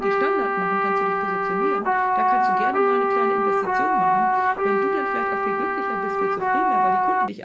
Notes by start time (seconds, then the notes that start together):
0.00 G4
1.85 F#4
2.74 G4
3.65 F#4
4.57 G4
6.39 F#4